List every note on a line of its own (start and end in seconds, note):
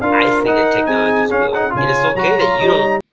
0.00 0.43 D4
0.00 0.45 F4
0.00 0.85 A#4
0.00 0.43 F5
0.44 0.87 D#4
0.44 1.29 D#4
0.44 0.85 F#5
0.85 1.29 C4
0.85 1.71 G#4
0.85 1.28 G#5
1.29 1.50 C#4
1.29 1.74 C#4
1.29 1.51 F5
1.53 1.70 D#4
1.53 1.74 F#5
1.70 2.15 C#3
1.70 2.12 F4
1.70 3.01 C#5
1.70 2.16 G#5
2.15 2.58 F#3
2.15 2.39 F#4
2.15 3.01 A#5
2.39 2.59 F4
2.59 3.01 G3
2.59 3.01 D#4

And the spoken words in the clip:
I think that technology is good, and it's okay that you don't